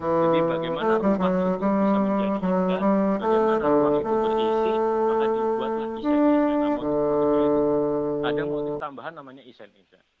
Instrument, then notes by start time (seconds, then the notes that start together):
bassoon
0.00 E3
0.79 A3
1.01 G3
1.18 F#3
1.60 G3
2.41 F#3
2.79 G3
3.21 A3
3.61 D3
4.03 A3
6.01 D4
6.80 D3